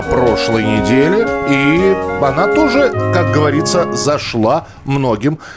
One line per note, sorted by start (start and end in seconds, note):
0.00 0.60 A#3
0.00 0.62 C#4
0.00 0.61 C#5
0.00 1.17 F#5
0.60 1.19 C4
0.60 1.21 D#4
0.60 1.78 G#4
1.18 1.78 C#4
1.18 2.95 C#4
1.18 1.76 F5
1.77 2.36 F#3
1.77 2.36 A#4
1.77 2.06 D#5
2.07 2.22 F5
2.23 2.37 F#5
2.37 2.93 G#3
2.37 2.66 G#4
2.37 2.92 F5
2.66 3.24 F#4
2.92 3.51 G#2
2.92 3.52 C4
2.92 3.51 D#5
3.24 4.11 F4
3.51 4.14 C#3
3.51 4.10 G#3
3.51 4.10 C#5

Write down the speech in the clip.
прошлой неделе, и она тоже, как говорится, зашла многим,